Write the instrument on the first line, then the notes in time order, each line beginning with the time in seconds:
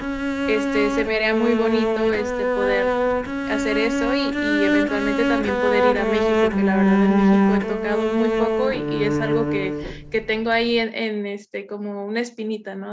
cello
0.00 C#4
1.04 A3
2.15 B3
3.25 C#4
4.33 D4
4.87 C#4
5.46 B3
5.96 A3
6.51 G3
7.62 A3
8.74 D3